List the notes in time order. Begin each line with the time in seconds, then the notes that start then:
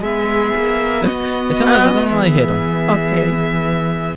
0.00 G#3 B3 G#4 E5
0.56 A#3
1.03 B3 F#4 D#5
2.09 E3 G#4 E5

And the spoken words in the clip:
Eso Ah. nosotros no nos dijeron. ok.